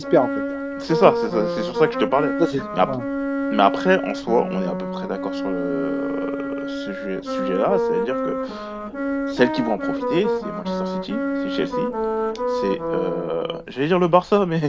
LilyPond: \new Staff \with { instrumentName = "bassoon" } { \time 4/4 \tempo 4 = 141 cis'2 ais4 f4 | ais8 c'8 cis'4 gis4 cis'4~ | cis'2 fis2 | cis'1~ |
cis'4 c'4 ais4 c'4 | gis4 cis'4 dis'4 cis'8 b8 | ais8 gis8 fis4 cis'4. b8 | a4 b4 e2 | }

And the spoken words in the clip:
se perd en fait. C'est ça, c'est ça, c'est sur ça que je te parlais. Ça. Mais, ap- ouais. mais après, en soi, on est à peu près d'accord sur le ce sujet- sujet-là, c'est-à-dire que celles qui vont en profiter, c'est Manchester City, c'est Chelsea, c'est, euh, j'allais dire le Barça, mais